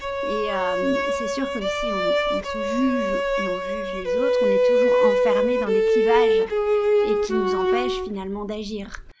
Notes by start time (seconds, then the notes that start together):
0.00 C#5
1.61 D5
2.43 C#5
4.04 B4
5.66 A4
6.49 G#4
7.29 F#4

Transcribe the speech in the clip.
Et euh, c'est sûr que si on, se juge et on juge les autres, on est toujours enfermé dans des clivages et qui nous empêchent finalement d'agir.